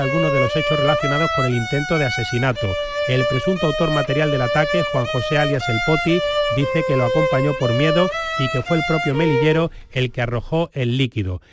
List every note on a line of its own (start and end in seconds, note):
0.00 0.49 C#5
0.49 1.00 D5
1.00 1.50 E5
1.50 2.52 F#5
2.55 3.56 D5
3.56 4.07 D#5
4.07 5.04 D5
5.04 5.54 D#5
5.59 6.08 F5
6.08 6.59 D5
6.60 7.60 C5
7.60 8.11 D5
8.11 8.62 E5
8.65 9.12 F5
9.12 9.63 A#4